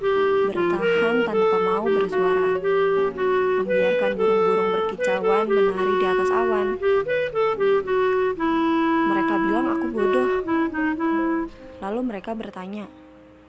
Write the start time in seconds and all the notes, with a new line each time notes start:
0.00 G4
0.53 F4
0.78 A#4
1.30 A4
1.83 G4
2.08 F#4
2.60 G4
3.14 F#4
3.65 B4
4.16 A4
4.98 B4
5.21 A4
5.47 G4
5.74 F#4
6.79 G4
7.05 B4
7.32 A4
7.57 G4
7.83 F#4
8.36 E4
9.94 F#4
10.43 E4
10.70 D#4
10.95 E4